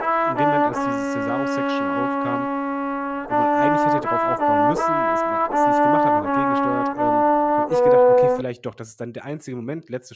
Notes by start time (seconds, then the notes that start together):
0.00 E4
0.36 D4
0.73 C#4
3.29 D4
4.02 E4
4.39 D4
4.77 E4
5.51 D4
6.23 C#4
6.95 D4
7.68 B3